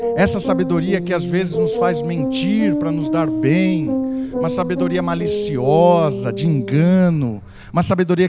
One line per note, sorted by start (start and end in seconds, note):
0.00 0.43 A#3
0.43 0.86 C4
0.86 1.51 F3
1.52 1.72 A3
1.72 2.16 A#3
2.16 2.58 C4
2.58 3.01 D4
3.01 3.86 D#4
3.86 4.29 C4
4.33 4.74 B3
4.74 5.18 C4
5.18 5.61 G#3
5.61 6.90 G3